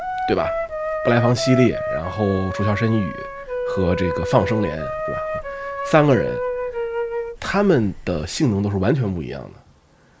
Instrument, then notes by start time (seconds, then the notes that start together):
flute
0.00 F#5
0.35 E5
0.68 D#5
1.35 E5
1.69 D#5
2.02 C#5
3.47 B4
4.76 D#5
5.42 C#5
6.11 B4
6.71 A#4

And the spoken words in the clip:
对吧？布莱房西利，然后楚乔申宇和这个放生莲，对吧？三个人，他们的性能都是完全不一样的。